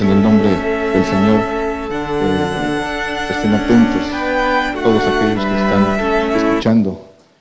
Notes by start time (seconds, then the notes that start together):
0.00 A3 C#4 A4 E5
1.89 D3 D4 F#5
2.82 D4
3.46 C#4
4.10 B3 B4 G5
4.74 A3 F#4 F#5
5.35 G3 B4 E5
5.97 A3 C#4 A4
6.33 E4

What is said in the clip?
en el nombre del Señor. Eh, estén atentos a todos aquellos que están escuchando